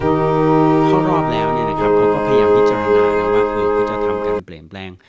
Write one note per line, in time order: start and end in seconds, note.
0.00 1.74 D#3
0.00 4.40 D#4
0.00 1.76 G4
0.00 1.75 A#4
1.76 4.40 G#3
1.76 4.40 G#4
1.76 4.40 C5